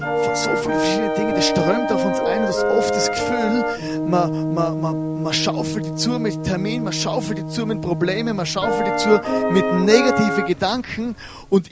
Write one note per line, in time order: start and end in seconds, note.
0.00 0.63 A#3
0.00 0.64 D4
0.00 1.88 A#4
0.00 0.62 F5
0.65 1.27 D#4
0.65 3.16 D#4
0.65 2.55 G5
1.30 1.88 D4
1.88 2.19 C4
1.88 3.15 C5
2.21 2.52 A#3
2.52 3.14 G#3
2.52 3.80 F5
3.15 3.77 A#3
3.15 3.76 D4
3.15 9.24 A#4
3.76 8.61 D#3
3.76 8.60 D#4
3.76 8.60 G5
8.60 9.24 A#3
8.60 9.23 D4
8.60 9.23 F5
9.23 9.86 C4
9.23 9.88 D#4
9.23 10.52 G#4
9.23 9.86 D#5
9.86 10.49 C#4
9.86 10.51 C#4
9.86 10.53 F5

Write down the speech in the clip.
so viele verschiedene Dinge, das strömt auf uns ein und du hast oft das Gefühl, man, man, man, man schaufelt die zu mit Termin, man schaufelt die zu mit Problemen, man schaufelt die zu mit negativen Gedanken und